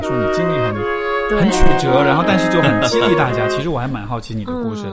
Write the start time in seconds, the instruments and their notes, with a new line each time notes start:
0.00 bassoon D#4, clarinet F#4, oboe A#4, flute D#5
0.38 oboe C5
0.71 bassoon F4, clarinet G#4, flute C#5, oboe C#5
1.44 bassoon D#4, clarinet F#4, oboe C5, flute F#5
1.80 bassoon C#4, clarinet F4, oboe A#4
2.16 bassoon C4, clarinet D#4, oboe G#4, flute D#5
2.89 bassoon A#3, clarinet F4, oboe C#5, flute C#5
3.25 bassoon G#3, clarinet F#4, oboe C5, flute D#5